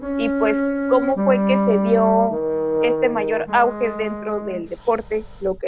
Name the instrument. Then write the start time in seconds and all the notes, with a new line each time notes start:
bassoon
0.00 C#4
1.15 G3
2.29 D#3
3.46 G#3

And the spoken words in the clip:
y pues cómo fue que se dio este mayor auge dentro del deporte, lo que